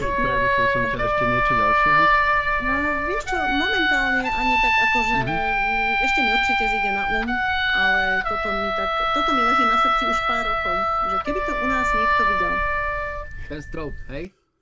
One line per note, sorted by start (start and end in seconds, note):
0.00 0.97 C#5
0.97 3.22 D5
3.26 4.23 F#5
4.23 5.23 A5
5.26 7.26 G5
7.26 8.24 F#5
8.24 11.24 E5
11.25 13.25 D5